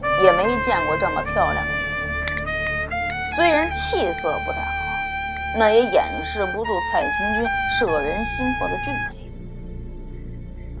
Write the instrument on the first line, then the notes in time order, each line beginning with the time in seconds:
trumpet
0.02 D5
0.43 C5
1.25 D5
2.45 D#5
2.90 F5
3.11 F#5
3.32 G#5
3.70 G5
6.64 A#5
7.01 G#5
7.44 G5
7.86 G#5